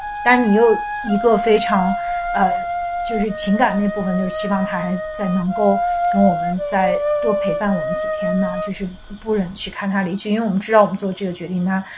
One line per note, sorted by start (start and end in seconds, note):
0.00 1.08 G#5
1.08 3.26 F5
3.26 5.44 D#5
5.46 6.56 F5
6.57 7.63 D5
7.63 8.72 D#5